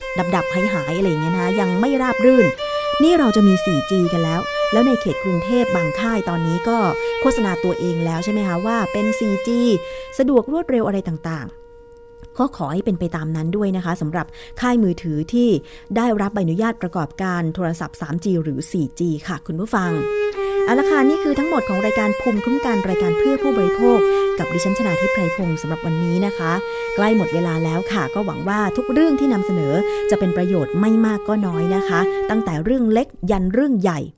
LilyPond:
\new Staff \with { instrumentName = "violin" } { \time 4/4 \tempo 4 = 59 c''4 ais'4 c''8 d''8 dis''4 | d''4 c''4 ais'2 | c''2 ais'2~ | ais'1~ |
ais'2.~ ais'8 gis'8 | g'4 c''4 ais'8 gis'8 g'4 | c''4 ais'2. | gis'2. g'4 | }